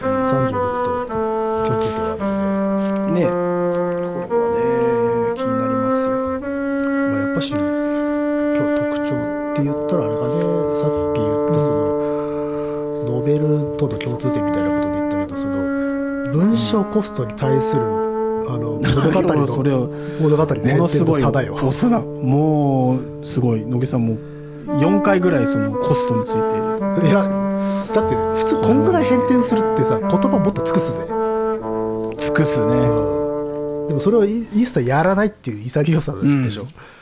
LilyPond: \new Staff \with { instrumentName = "bassoon" } { \time 4/4 \tempo 4 = 56 c'8 b8 a4 g4 f4 | ais4 c'4 cis'4 d'4~ | d'4 d2.~ | d4~ d16 d'4 cis'4 gis8.~ |
gis16 a4 d2~ d8.~ | d2. d'8 cis'8 | b8 a8 g4 a4 b8 a8 | g8 e8 a8 a,8 d2 | }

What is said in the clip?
36と 共通点はあるよねねこれはね、気になりますよ。まあ、やっぱし特徴って言ったらあれがね。さっき言ったその、ノベルとの共通点みたいなことで言ったけどその文章コストに対する、あの物語の それを物語のものすごい。もう、すごい。野木さんも、4回ぐらいそのコストについて。いやだって普通こんぐらい変転するってさ言葉もっと尽くすぜ、尽くすね。うん、でもそれをい一切やらないっていう潔さでしょ、